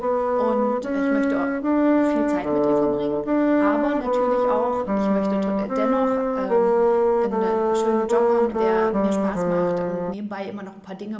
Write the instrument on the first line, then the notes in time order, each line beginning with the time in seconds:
bassoon
0.00 B3
0.82 C#4
1.62 D4
2.42 D3
3.24 D4
4.04 B3
4.86 G3
5.68 C4
6.48 A#3
7.30 A3
8.07 A#3
8.53 A3
8.92 G3
9.33 F3